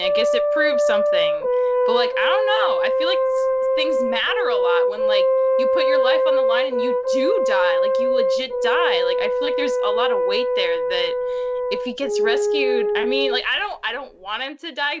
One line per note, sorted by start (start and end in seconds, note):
0.00 1.41 D5
1.41 2.11 B4
2.11 4.23 C5
4.27 4.94 B4
4.94 6.70 C5
6.70 7.03 B4
7.03 8.44 C5
8.49 12.02 B4
12.02 13.43 G#4